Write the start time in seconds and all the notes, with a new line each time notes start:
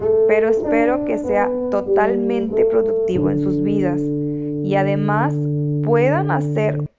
0.00 A3
0.63 D4
1.24 B3
1.86 G3
2.51 A3
3.14 D3